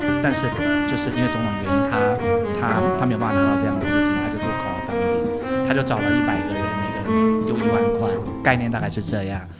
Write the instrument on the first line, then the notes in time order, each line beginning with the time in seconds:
double bass
0.00 D4
0.29 D#4
0.57 D4
1.13 D#4
1.65 C#4
1.92 B3
2.19 A#3
2.43 G#3
2.72 F#3
3.27 C#4
3.83 D4
4.36 D#4
4.89 A#3
5.42 C4
5.98 D4
6.51 D#4
7.05 A3
7.61 A#3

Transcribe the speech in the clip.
但是就是因为种种原因，他 他他没有办法拿到这样的资金，他就做 crowdfunding，他就找了一百个人，每个人丢一万块，概念大概是这样。